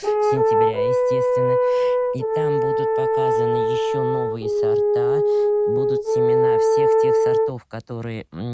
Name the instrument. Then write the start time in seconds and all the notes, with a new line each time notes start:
horn
0.02 G#4
0.36 A4
0.74 B4
2.19 A4
4.41 G#4
6.04 A4